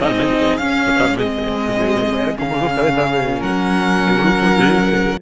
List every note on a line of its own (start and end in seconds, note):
0.00 0.59 C4
0.00 0.60 D#4
0.00 3.40 G#4
0.00 0.57 D#5
0.57 1.17 C#4
0.57 1.19 C#4
0.57 1.16 F5
1.17 2.36 G#3
1.17 2.37 C4
1.17 2.37 D#5
2.37 3.41 C#3
2.37 5.17 C#4
2.37 3.42 F5
3.40 5.17 F#3
3.40 5.17 A#4
3.40 5.17 F#5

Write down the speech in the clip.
Totalmente, totalmente. F, sí, primeiros, sí, sí. Eran como os dous cabezas de, de grupo, tío. Sí, sí, eh, sí.